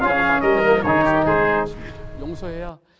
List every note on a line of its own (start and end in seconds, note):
0.00 0.42 C#4
0.00 0.11 F4
0.00 0.42 G#4
0.00 0.40 F5
0.11 0.63 C#4
0.40 0.83 G3
0.40 0.83 A#4
0.40 0.81 D#5
0.63 0.84 A#3
0.81 1.25 D#3
0.81 1.69 D#4
0.81 1.04 G#4
0.81 1.23 C#5
1.04 1.25 G4
1.25 1.66 G#3
1.25 1.66 G#4
1.25 1.69 C5